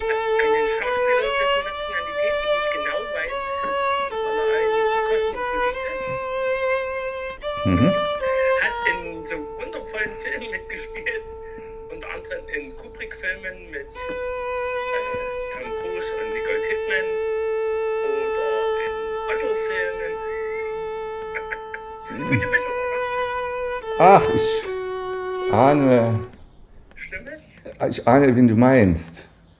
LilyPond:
\new Staff \with { instrumentName = "violin" } { \time 4/4 \tempo 4 = 73 a'4 b'8 cis''8 d''2 | cis''4 a'4. b'8 c''4~ | c''4 d''4 c''8 ais'8 a'4~ | a'1~ |
a'4 b'2 a'4~ | a'1~ | a'2. b'4~ | b'4 a'4 fis'2 | }